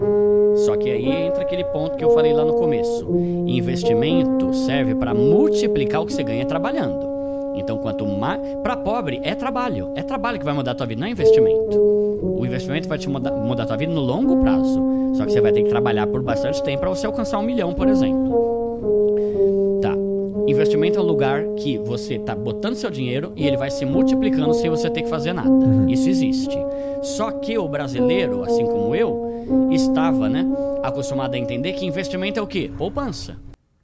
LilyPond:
\new Staff \with { instrumentName = "tuba" } { \time 4/4 \tempo 4 = 59 gis4 cis'4 ais4 f8. ais16 | c'4 gis4 cis'2~ | cis'2. a8 gis8 | fis4 cis'4 c'4 gis4 |
cis'4. c'8 ais8 gis8 g4 | gis2. cis'8 c'8 | ais4 c'4 cis'4. b8 | ais4 c'4 cis'2 | }